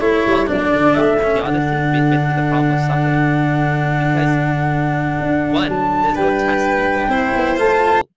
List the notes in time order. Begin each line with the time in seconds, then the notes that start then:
0.00 A3 E4 A4 C#5
0.26 G3
0.46 F#3 D4 D5
0.71 D3
0.94 A3 E5
1.22 C#4
1.43 D3 D4 F#5
5.20 D4
5.67 F#3 A5
6.14 G3 B4 G5
7.07 C4 E4 C5
7.35 B3
7.56 A3 F4 A5